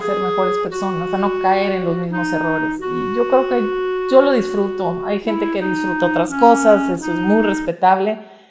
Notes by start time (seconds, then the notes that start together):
0.00 G#4
0.68 F#4
2.09 D#4
2.78 F#4
5.23 E4
5.58 D#4
6.28 C#4
6.98 D#4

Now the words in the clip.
ser mejores personas, a no caer en los mismos errores. Y yo creo que yo lo disfruto. Hay gente que disfruta otras cosas, eso es muy respetable,